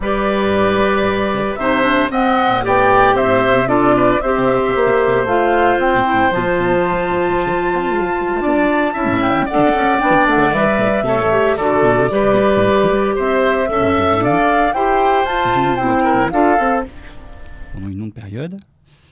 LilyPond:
<<
  \new Staff \with { instrumentName = "flute" } { \time 4/4 \tempo 4 = 114 d''2. e''4 | fis''4 g''4 e''4 d''4 | e''2 f''4 g''4 | a''1~ |
a''4. g''8 fis''4 g''8 fis''8 | e''2 d''2~ | d''4 e''2 f''4 | g''4 a''4 g''4 f''4 | }
  \new Staff \with { instrumentName = "oboe" } { \time 4/4 b'2. c''4 | dis''4 d''4 c''4 a'8 b'8 | c''1~ | c''1 |
d''4 e''4 d''2~ | d''4 cis''4 a'4 b'4~ | b'4 c''4 e''4 d''4 | c''2~ c''8 ais'8 a'4 | }
  \new Staff \with { instrumentName = "clarinet" } { \time 4/4 g'2. dis'8 d'8 | c'4 g'2 f'4 | g'2 f'4. e'8 | f'1~ |
f'4 e'4 a'4 d'4 | b'4 a'8 g'8 fis'4 g'4~ | g'2 a'2 | g'4 f'4 e'4 f'8 a'8 | }
  \new Staff \with { instrumentName = "bassoon" } { \time 4/4 g2. c4 | c'4 b4 c'4 d'4 | c'4 ais4 a4 c'4 | f2. f'4 |
d'4 cis'4 d'8 cis'8 b8 a8 | g4 a4 d4 g4~ | g4 c'4 cis'4 d'4 | e'4 f'4 c'4 d'8 c'8 | }
>>